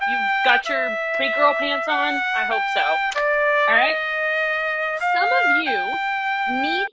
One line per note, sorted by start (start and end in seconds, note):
0.00 0.62 G5
0.65 1.88 E5
1.88 2.51 F#5
2.51 3.13 G5
3.14 3.74 D5
3.74 4.99 D#5
5.00 5.62 F5
5.65 6.88 G5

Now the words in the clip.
you got your big girl pants on? I hope so. All right. Some of you need